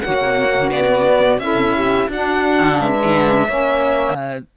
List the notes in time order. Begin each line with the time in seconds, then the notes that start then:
0.00 A#3 F#4 C#5 F#5
0.68 B3 B4 D5
1.38 C#4 E4 A4 E5
1.75 G4
2.08 D4 F#4 F#5
2.80 G#3 B4 E5
3.47 A#3 C#4 C#5